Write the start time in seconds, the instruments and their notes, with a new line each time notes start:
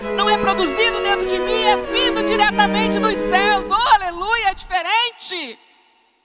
0.00 cello G#3, viola G#4, violin B4 E5
0.62 cello A#3, viola F#4, violin C#5
1.23 cello B3, violin B4 D#5
1.84 cello A#3, viola E4, violin G4 C#5
2.16 cello G#3, violin G#4
2.48 cello G3, viola D#4, violin A#4 D#5
2.97 violin C#5
3.09 cello G#3, violin G#4 B4